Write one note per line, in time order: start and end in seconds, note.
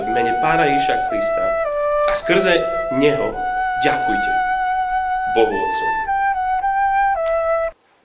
0.00 1.09 F#5
1.09 1.64 E5
1.64 2.19 D5
2.21 3.31 E5
3.31 5.50 F#5
5.50 6.05 A5
6.06 6.33 G5
6.33 6.61 F#5
6.61 7.15 G5
7.15 7.70 E5